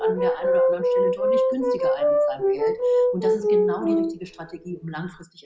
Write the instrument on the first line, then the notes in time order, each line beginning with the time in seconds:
horn
0.00 A4
0.16 B4
0.39 C5
0.79 B4
1.18 C5
1.59 B4
1.78 C5
1.97 D5
2.39 G4
2.57 A4
2.78 B4
3.20 A4
3.40 G#4
3.79 E4